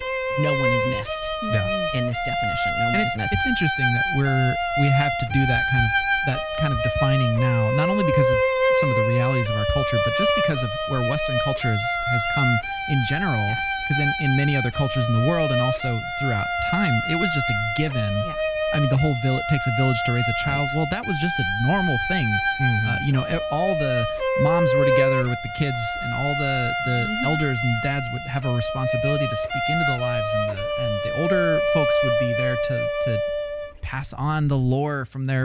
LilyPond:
\new Staff \with { instrumentName = "violin" } { \time 4/4 \tempo 4 = 57 c''4 dis''4 f''4 g''4 | f''4 g''4 dis''4 c''4~ | c''4 d''4 dis''4 f''4 | g''2 dis''4 f''4~ |
f''4 dis''4 f''2 | g''2 dis''4 c''4 | f''2. dis''4 | f''8 dis''8 d''2. | }